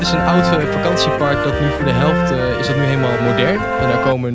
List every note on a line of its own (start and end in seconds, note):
0.00 0.59 F3
0.00 0.61 C4
0.00 0.62 A4
0.00 0.62 F5
0.60 0.89 G3
0.60 0.92 A#3
0.60 1.19 G4
0.60 1.20 D#5
0.89 1.18 A3
0.89 1.20 C4
1.19 1.78 A#3
1.19 1.50 D4
1.19 1.49 F4
1.19 1.79 D5
1.50 1.79 D#4
1.50 1.79 G4
1.78 2.37 F3
1.78 2.95 F4
1.78 2.37 A4
1.78 2.36 C5
2.36 2.94 A#3
2.36 3.54 A#4
2.36 2.95 D5
2.94 3.24 A3
2.94 3.54 G4
2.94 3.55 E5
3.26 3.53 G3
3.53 4.12 A3
3.53 4.12 C4
3.53 4.12 C5
3.53 4.12 F5